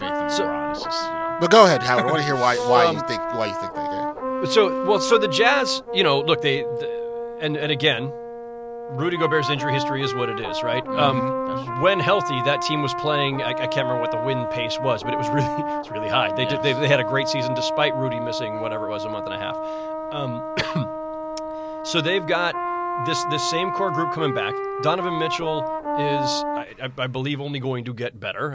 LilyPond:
\new Staff \with { instrumentName = "trombone" } { \time 4/4 \tempo 4 = 72 d'4 e'4 fis'4 b8 e'8~ | e'8 d'8 c'2 ais4~ | ais2. f'8 d'8 | g'8 dis'8 c'4 f'2 |
dis'2 d'4 dis'4~ | dis'1~ | dis'2. f'4~ | f'4 g'4 f'8 dis'8 d'4 | }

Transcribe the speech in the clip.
faith in So- LeBron is just, you know. But go ahead, Howard. I want to hear why why Um, you think why you think they can. So well, so the Jazz, you know, look, they, the, and and again, Rudy Gobert's injury history is what it is, right? Um, That's true. when healthy, that team was playing. I, I can't remember what the win pace was, but it was really it was really high. They did they, they had a great season despite Rudy missing whatever it was a month and a half. Um, so they've got this this same core group coming back. Donovan Mitchell is, I, I- I believe, only going to get better.